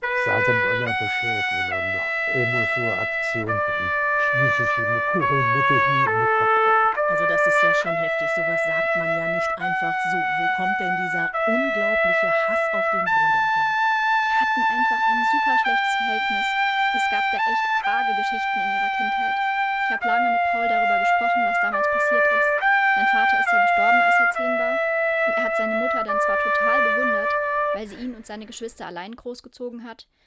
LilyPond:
\new Staff \with { instrumentName = "trumpet" } { \time 4/4 \tempo 4 = 69 b'4 fis''4 e''2 | d''2 cis''4 a'4 | d''4 e''2 fis''4~ | fis''4 e''2 a''4~ |
a''2 g''2 | a''8 g''2~ g''8 f''4~ | f''4 d''4 g''4 f''4 | e''2 d''2 | }